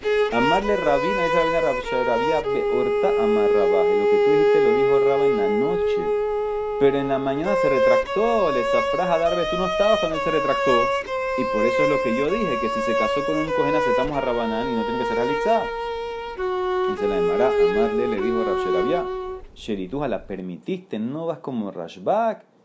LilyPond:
\new Staff \with { instrumentName = "violin" } { \time 4/4 \tempo 4 = 99 gis'8 ais'8 b'2 ais'4 | gis'1~ | gis'1~ | gis'16 c''4 cis''2 dis''8.~ |
dis''8. cis''4. c''4.~ c''16~ | c''16 cis''2 b'4 ais'8.~ | ais'2. fis'4 | gis'2 fis'2 | }